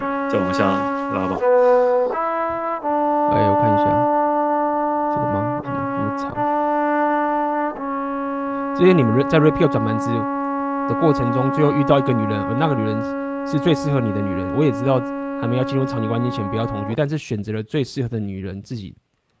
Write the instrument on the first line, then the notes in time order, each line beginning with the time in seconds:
trombone
0.00 C#4
1.39 B3
2.12 E4
2.81 D4
5.63 C#4
6.34 D4
7.76 C#4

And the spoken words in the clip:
再往下拉吧。哎、欸，我看一下。这个吗？什么那么长？这些你们在 repeal 转盘子 的过程中，最后遇到一个女人，而那个女人是最适合你的女人。我也知道，还没要进入长期关系前不要同居，但是选择了最适合的女人，自己